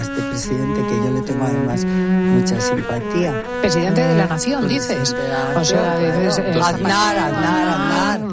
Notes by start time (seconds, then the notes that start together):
0.00 C#4
0.43 G#3
1.27 C#3
1.72 F#3
2.56 B3
2.80 A#3
3.00 G#3
3.26 A3
3.44 B3
3.86 E3
4.29 B3
6.87 E4
7.29 D#4
7.72 C#4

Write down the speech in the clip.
Este presidente que yo le tengo además mucha simpatía. Presidente de la Nación, dices. De la O sea, Nación, dices, claro. eh, Aznar, Aznar, Aznar.